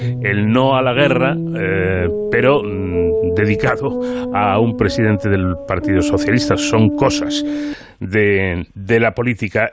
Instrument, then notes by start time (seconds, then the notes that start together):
tuba
0.00 B2
0.92 E3
1.95 G#3
2.89 A3
3.87 B3
4.83 C#4
5.81 D4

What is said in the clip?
el no a la guerra, eh, pero mmm, dedicado a un presidente del Partido Socialista. Son cosas de, de la política.